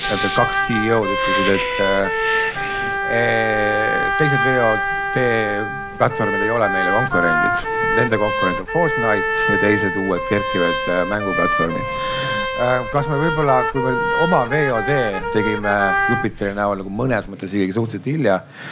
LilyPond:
\new Staff \with { instrumentName = "oboe" } { \time 4/4 \tempo 4 = 118 g'2 c''4 b'4 | a'4 g'2.~ | g'1 | a'4 g'4 f'4 a'4 |
c''4 a'2. | c''2 d''4 c''4~ | c''4. ais'4 a'8 ais'4~ | ais'8 gis'8 g'8. gis'16 ais'8. gis'16 g'4 | }